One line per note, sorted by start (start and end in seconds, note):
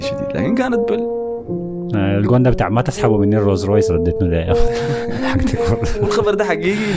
0.00 0.36 C#4
0.36 0.70 C4
0.70 1.44 A#3
1.48 2.22 F3
2.23 2.95 F#3
2.95 3.69 G#3
3.69 4.43 A3
4.46 5.17 A#3
5.17 5.54 C4
5.55 5.92 A#3
5.93 6.67 G#3